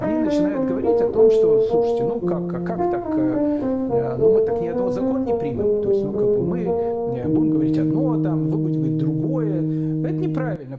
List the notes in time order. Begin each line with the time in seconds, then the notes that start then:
0.00 D#4
0.25 D4
0.53 C4
0.83 A#3
1.15 A3
1.68 A#3
2.21 F3
2.78 F4
3.04 D#4
3.33 D4
3.61 C4
3.89 A#3
4.19 A3
4.47 A#3
4.72 B3
4.99 C4
5.26 A#3
5.57 G#3
5.84 G3
6.13 G#3
6.39 F3
6.65 A#3
7.23 D#3